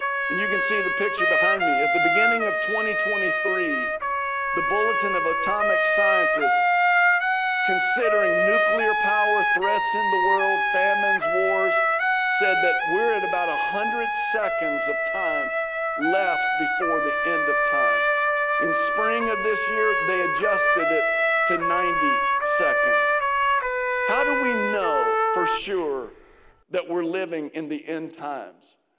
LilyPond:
\new Staff \with { instrumentName = "trumpet" } { \time 4/4 \tempo 4 = 75 cis''4. dis''8 f''4 dis''4~ | dis''4 cis''2 dis''4 | f''4 fis''4 dis''4 gis''4 | ais''4 gis''4 e''4 fis''4 |
gis''2 e''2 | fis''4 d''2. | cis''4. d''8 e''4 cis''4 | d''4 cis''8 b'4. a'4 | }